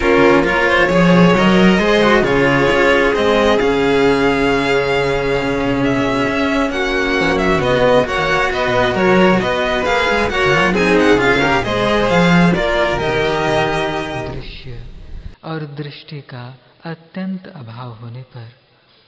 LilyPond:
<<
  \new Staff \with { instrumentName = "violin" } { \time 4/4 \tempo 4 = 134 ais'4 cis''2 dis''4~ | dis''4 cis''2 dis''4 | f''1~ | f''4 e''2 fis''4~ |
fis''8 e''8 dis''4 fis''4 dis''4 | cis''4 dis''4 f''4 fis''4 | gis''8 fis''8 f''4 dis''4 f''4 | d''4 dis''2. | }
  \new Staff \with { instrumentName = "violin" } { \time 4/4 f'4 ais'8 c''8 cis''2 | c''4 gis'2.~ | gis'1~ | gis'2. fis'4~ |
fis'2 cis''4 b'4 | ais'4 b'2 cis''4 | gis'4. ais'8 c''2 | ais'1 | }
  \new Staff \with { instrumentName = "cello" } { \time 4/4 cis'4 f'4 gis'4 ais'4 | gis'8 fis'8 f'2 c'4 | cis'1~ | cis'1~ |
cis'4 b4 fis'2~ | fis'2 gis'4 fis'8 f'8 | dis'4 f'8 g'8 gis'2 | f'4 g'2. | }
  \new Staff \with { instrumentName = "cello" } { \time 4/4 ais2 f4 fis4 | gis4 cis4 cis'4 gis4 | cis1~ | cis2 cis'4 ais4~ |
ais4 b4 ais4 b4 | fis4 b4 ais8 gis8 ais4 | c'4 cis'4 gis4 f4 | ais4 dis2. | }
>>